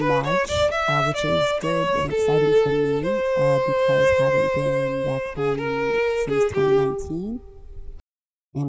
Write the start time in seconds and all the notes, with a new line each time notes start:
0.00 B4
0.24 C#5
0.48 D5
0.71 E5
1.14 D5
1.62 C#5
2.10 A4
3.02 C5
5.35 G#4
5.58 A#4
6.28 G#4
6.53 G4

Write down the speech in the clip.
March, uh, which is good and exciting for me uh, because haven't been back home since 2019. And